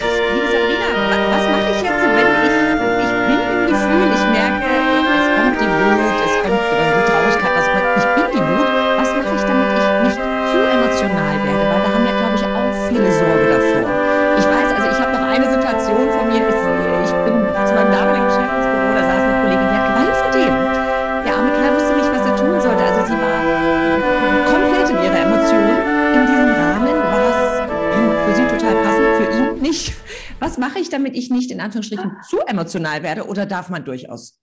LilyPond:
<<
  \new Staff \with { instrumentName = "clarinet" } { \time 4/4 \tempo 4 = 65 d''4 dis''4 f''2 | g''2. f''4 | g''8 f''8 dis''4 d''4 dis''4 | d''2 c''4 d''4 |
e''2 d''2 | e''2. d''4~ | d''4 g''4 fis''4 e''4 | fis''4 e''4 d''4 cis''4 | }
  \new Staff \with { instrumentName = "oboe" } { \time 4/4 ais'2 a'4 ais'4 | b'4 c''4 ais'8 c''8 d''4~ | d''4 c''4 b'4 c''4 | b'2 a'4 g'4~ |
g'4 a'2 g'4~ | g'1~ | g'8 a'8 b'2~ b'8 a'8~ | a'4 b'4 a'8 gis'8 a'4 | }
  \new Staff \with { instrumentName = "cello" } { \time 4/4 f'4 g'4 f'8 dis'8 d'4~ | d'4 dis'8 f'8 g'8 gis'8 ais'8 gis'8 | g'1~ | g'2 e'4 d'4 |
c'2. b4 | c'2. d'4 | b4 e'4 d'4 e'4 | d'4 b4 e'2 | }
  \new Staff \with { instrumentName = "bassoon" } { \time 4/4 ais4 g4 d4 ais,4 | g4 c'8 d'8 dis'4 ais4 | b4 c'4 g4 c'4 | g2 a4 b4 |
c'4 a4 f4 g4 | c2 c'4 b4 | g8 fis8 e4 b4 cis'4 | d'4 gis4 e4 a4 | }
>>